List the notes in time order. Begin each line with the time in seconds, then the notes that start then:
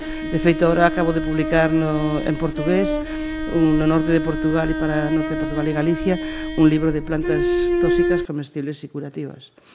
0.00 D#4
2.54 D4
3.04 D#4
7.22 F4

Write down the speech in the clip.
De feito, agora acabo de publicar no, en portugués, un, no norte de Portugal e para norte de Portugal e Galicia un libro de plantas tóxicas comestibles e curativas.